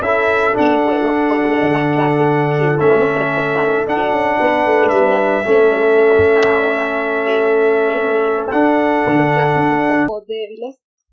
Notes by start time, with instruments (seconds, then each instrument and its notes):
0.00 tuba C#4, trombone E4, horn A4, trumpet E5
0.52 trombone D4, tuba D4, trumpet F#5
1.61 tuba D3
2.79 tuba A3, trombone C#4, trumpet E5
3.86 tuba D4, trombone D4, trumpet F#5
4.11 tuba C#4
4.39 tuba B3, horn B4
4.65 tuba A3
4.88 tuba G3, trumpet E5
5.44 tuba A3, trombone C#4, horn A4
8.51 tuba D4, trombone D4, trumpet F#5
9.06 tuba D3
9.55 tuba D4